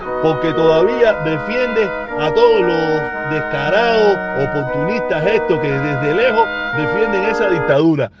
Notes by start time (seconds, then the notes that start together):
0.00 B3 D#4 F#4 D#5
0.52 A#3
1.04 G#3 B4 F5
2.07 A#3 D4 A#4
2.60 F#5
3.11 G#3 D#4
3.64 F#3
4.64 B3 B4
5.19 A#3
5.69 G#3 F5
6.72 A#3 D4 A#4
7.23 G#4